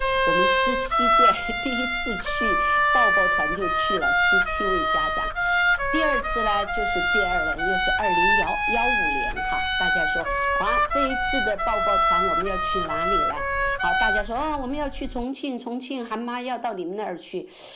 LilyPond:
\new Staff \with { instrumentName = "oboe" } { \time 4/4 \tempo 4 = 135 c''2 e''4 f''4~ | f''4 d''2. | dis''4 f''4 dis''2 | f''4 cis''4 dis''4 f''4~ |
f''4 fis''4 a''4 gis''4~ | gis''4 fis''2 cis''4 | d''8 e''8 fis''4 e''2 | dis''4 e''4 cis''4 fis''4 | }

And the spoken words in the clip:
我们十七届 第一次去抱抱团就去了十七位家长。第二次呢，就是第二年，又是二零幺幺五年哈。大家说，哇，这一次的抱抱团我们要去哪里呢？好，大家说，哦，我们要去重庆，重庆韩妈要到你们那儿去。